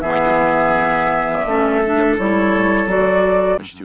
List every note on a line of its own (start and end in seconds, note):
0.00 1.43 E3
0.00 1.45 B3
0.00 1.44 G#4
0.00 2.14 E5
1.45 2.17 A3
1.45 1.83 C#4
1.45 3.58 A4
1.84 2.18 D4
2.17 2.86 G3
2.17 2.87 E4
2.17 2.89 C#5
2.86 3.58 F#3
2.86 3.58 F#4
2.86 3.58 D5